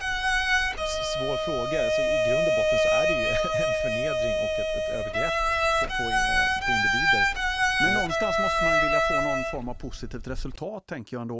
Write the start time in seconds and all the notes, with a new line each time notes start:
0.00 F#5
0.77 D#5
5.13 E5
5.89 F#5
6.61 G5
7.35 F#5
8.09 E5